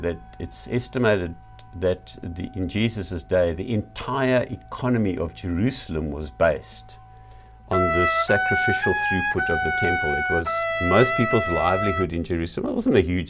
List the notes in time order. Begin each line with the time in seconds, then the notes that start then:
0.00 F#5
7.71 E5
8.27 F#5
8.81 G#5
9.37 F#5
10.45 E5